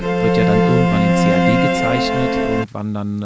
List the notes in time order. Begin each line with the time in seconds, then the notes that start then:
0.00 F3 A4 C5 F5
0.88 C4
1.78 A3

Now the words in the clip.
wird ja dann irgendwann in CAD gezeichnet, irgendwann dann.